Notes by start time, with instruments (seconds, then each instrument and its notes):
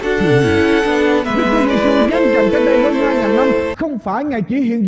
0.00 cello D4, viola F#4, violin A4 F#5
0.19 viola A4
0.42 cello C#4, viola E4
0.84 cello B3, viola D4
1.24 cello G#3, viola B3, violin B4 E5
1.69 viola E4, violin D5
2.09 cello A3, violin A4 C5
2.49 violin B4
2.92 violin C5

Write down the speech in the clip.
Thưa quý vị Đức Chúa Giêsu giáng trần cách đây hơn 2.000 năm không phải Ngài chỉ hiện